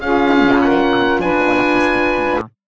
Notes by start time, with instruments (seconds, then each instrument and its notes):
0.00 double bass C#4, saxophone F4 G#4, oboe F5
0.60 saxophone A#4, oboe F#5
1.19 double bass D4, saxophone B4, oboe G#5